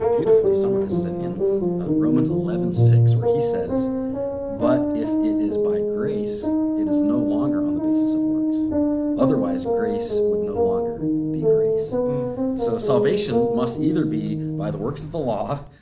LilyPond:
\new Staff \with { instrumentName = "tuba" } { \time 4/4 \tempo 4 = 131 ais8 a8 g4 f4 g8 f8 | dis4 f4 ais,4 ais4 | c'4 cis'4 d'4 dis'4 | gis2 dis'4 d'4~ |
d'4 dis'2 d'4 | c'4 ais4 gis4 ais4 | dis4 a4 b4 c'8 ais8 | gis4 ais4 dis2 | }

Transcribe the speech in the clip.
beautifully summarizes it in uh, Romans 11 6, where he says, But if it is by grace, it is no longer on the basis of works. Otherwise, grace would no longer be grace. Mm. So salvation must either be by the works of the law